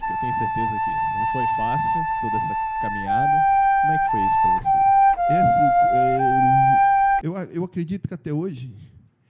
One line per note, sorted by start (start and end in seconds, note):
0.00 3.06 A5
3.06 4.08 G5
4.08 4.59 A5
4.64 5.15 G5
5.16 6.17 F5
6.17 7.21 G5